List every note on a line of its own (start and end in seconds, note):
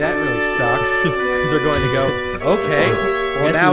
0.00 0.57 D4
0.00 2.39 F#4
0.00 1.18 A4
0.00 2.40 D5
0.60 1.20 C#4
1.18 2.40 B3
1.18 2.38 B4
2.39 3.59 A#3
2.39 3.59 G4
2.39 3.59 C#5
2.39 3.59 E5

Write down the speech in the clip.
that really sucks. They're going to go, okay, well, now